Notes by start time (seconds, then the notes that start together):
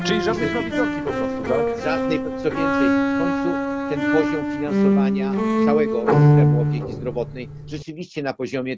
0.00 F4
0.37 E4
0.70 D4
1.08 C4
1.46 A#3
1.79 C4
2.53 C#4
3.96 D4
4.67 G3
5.36 A3
6.11 D3